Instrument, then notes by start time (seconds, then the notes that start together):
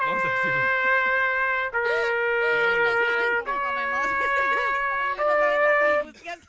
trumpet
0.00 C5
1.73 A#4
3.46 C#5
5.18 D5